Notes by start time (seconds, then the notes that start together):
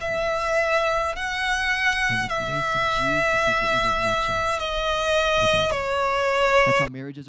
0.00 E5
1.15 F#5
2.29 E5
4.59 D#5
5.71 C#5